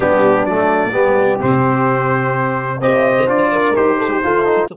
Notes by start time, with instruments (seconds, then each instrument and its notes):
0.00 tuba G3, trombone B3, horn D4, trumpet G4
0.45 tuba F#3, trombone A3, trumpet D5
0.91 tuba G3, trombone B3, horn G4
1.40 tuba C3, trombone C4, trumpet C5
2.80 tuba C4, trombone G4, horn C5, trumpet D#5
3.27 tuba D4, trombone F4, trumpet D5
3.52 horn A#4
3.75 tuba D#4, trombone G4, trumpet C5
3.98 horn A4
4.11 horn G4
4.23 tuba F4, trombone F4, horn A4
4.44 trombone D#4